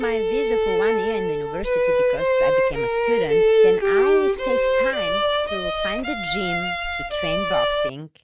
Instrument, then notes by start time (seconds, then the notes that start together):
violin
0.00 A4
1.63 B4
2.18 C5
2.73 A#4
3.28 A4
3.81 G4
4.38 C5
4.92 D5
5.46 D#5
6.03 F5
7.10 D5